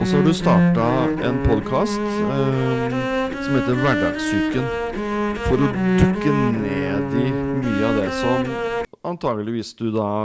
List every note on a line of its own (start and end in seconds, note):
0.00 0.39 F#3
0.41 0.78 F3
0.78 1.18 D#3
1.21 1.61 C#3
1.62 2.52 G#3
2.52 2.90 A#3
2.90 3.31 C4
3.33 3.73 C#4
3.74 4.14 D4
4.14 4.52 D#4
4.52 4.93 A#3
4.95 5.36 G#3
5.36 5.54 A#3
5.54 5.74 G#3
5.74 6.14 F#3
6.14 6.54 G#3
6.55 7.63 C#3
7.63 8.03 C#4
8.06 8.45 C4
8.45 8.85 A#3